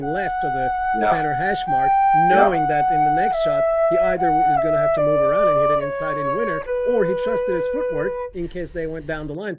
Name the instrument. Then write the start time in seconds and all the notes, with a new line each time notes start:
flute
0.00 F#5
1.66 G5
2.49 F#5
3.32 E5
4.17 F#5
4.56 E5
4.97 D5
5.80 C#5
6.66 B4